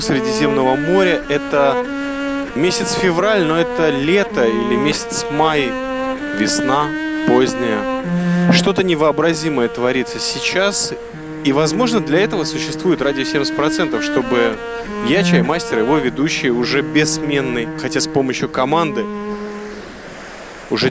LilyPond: \new Staff \with { instrumentName = "cello" } { \time 4/4 \tempo 4 = 97 a4 d'4 cis'8 b8 cis'4 | ais4 b4. ais8 gis4 | ais4 c'4 d'4 dis'4 | c'4 f4 ais2~ |
ais2 dis2~ | dis4 dis'4. d'8 c'8 ais8 | gis8 f8 ais4 dis2~ | dis2 gis2 | }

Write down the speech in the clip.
Средиземного моря. Это месяц февраль, но это лето или месяц май, весна поздняя. Что-то невообразимое творится сейчас, и, возможно, для этого существует радио 70%, чтобы я, чаймастер, его ведущий, уже бессменный, хотя с помощью команды уже